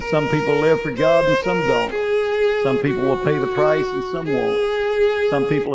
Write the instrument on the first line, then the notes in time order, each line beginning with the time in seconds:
violin
0.00 A#4
0.96 C5
1.42 A#4
1.90 G#4
2.86 F#4
4.25 G#4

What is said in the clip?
Some people live for God, and some don't. Some people will pay the price, and some won't. Some people